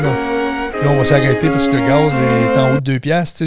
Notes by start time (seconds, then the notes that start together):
0.00 C#4 A#4 F#5
0.06 A#3
0.70 C4 D#4 G#4 D#5
1.41 C#4 F5
1.76 A#4
2.09 A3 C4 C5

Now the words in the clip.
Là. Puis on va s'arrêter parce que le gaz est en haut de deux piastres.